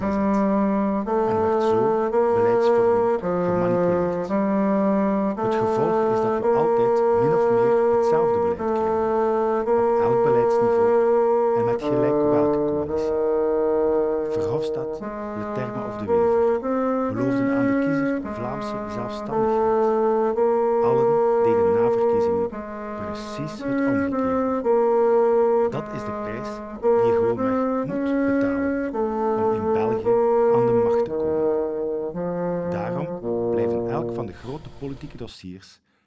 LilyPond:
\new Staff \with { instrumentName = "bassoon" } { \time 4/4 \tempo 4 = 56 g4 a4 ais4 f4 | g4 a4 ais2 | a4 ais2 d4 | dis2 gis4 ais8 c'8 |
cis'4 gis4 a4 ais4~ | ais4 gis4 cis'8 c'8 ais4 | gis4 ais8 c'8 cis'4 a4 | ais4 dis4 f4 ais,4 | }